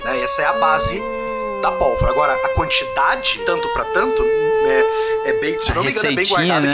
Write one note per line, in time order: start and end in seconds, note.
0.00 0.95 C#5
0.97 3.35 C5
3.36 3.81 A#4
3.81 5.70 A4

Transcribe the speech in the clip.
Né? Essa é a base da pólvora. Agora, a quantidade, tanto para tanto, é, é bem, se A não me engano, é bem guardada, né?